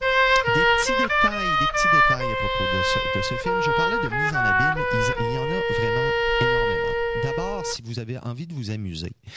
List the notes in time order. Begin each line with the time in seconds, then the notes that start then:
0.01 C5
0.44 A#4
0.85 C5
1.08 D5
1.30 D#5
1.73 D5
2.19 C5
3.44 A#4
4.10 G#4
4.32 F#4
4.75 B4
5.15 A#4